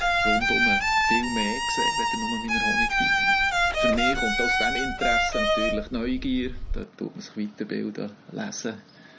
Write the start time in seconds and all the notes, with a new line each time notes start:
0.00 F5
0.40 G5
0.80 A5
1.22 A#5
2.48 G#5
2.89 G5
3.51 F5
3.74 D#5
3.97 F5
4.14 F#5
5.00 F5
5.31 D#5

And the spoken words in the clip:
rundum viel mehr sehen, weder nur meine Honigbienen. Für mich kommt aus diesem Interesse natürlich Neugier, da tut man sich weiterbilden, lesen,